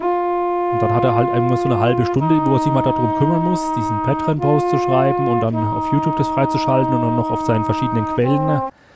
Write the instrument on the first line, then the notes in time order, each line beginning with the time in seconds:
saxophone
0.00 F4
2.16 D#4
4.35 F4
5.50 D#4
8.19 C4